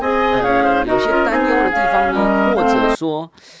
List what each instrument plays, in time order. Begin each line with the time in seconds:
0.00 bassoon C4, clarinet G#4, oboe D#5, flute G#5
0.42 bassoon C#4, oboe C#5, flute F5
0.63 oboe C5
0.85 bassoon D#4, clarinet F#4, oboe A#4, flute D#5
1.08 bassoon C#4, clarinet F4
1.27 bassoon C4, clarinet D#4, oboe G#4, flute G#5
1.49 flute F#5
1.71 clarinet C#4, bassoon C#4, flute F5
2.13 bassoon G3, oboe A#4, flute D#5
2.55 bassoon A3, clarinet C4, oboe C5, flute F5
2.79 flute D#5